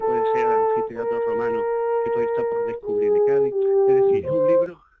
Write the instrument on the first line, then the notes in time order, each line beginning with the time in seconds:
horn
0.00 A4
0.95 A#4
2.83 G#4
3.51 G4
4.23 C5